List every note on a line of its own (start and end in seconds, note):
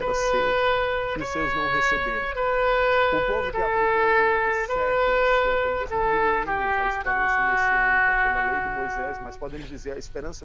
0.00 1.18 B4
1.19 2.35 C#5
2.35 3.52 B4
3.53 4.68 A4
4.68 5.86 B4
5.90 6.45 A4
6.45 7.04 G4
7.04 9.40 F#4